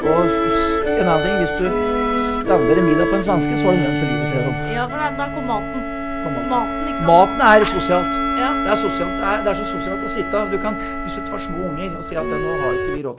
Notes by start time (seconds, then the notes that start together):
0.00 C#4 E4 A4 E5
0.83 D4 F#5
1.63 G#3 B3 B4 E5
2.43 A3 E4 A4 C#5
3.24 D3 D4 F#5
4.85 A3 C#4 E5
12.15 F#4 C#5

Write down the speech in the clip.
Og en annen ting, hvis du spanderer middag på en svenske, så har du en venn for livet, ser de. ja, for da, da kom maten. Kom maten. Maten? Maten er sosialt. Ja. Det er, sosialt. Det, er, det er så sosialt å sitte. Du kan, hvis du tar små unger og sier at nå har ikke vi råd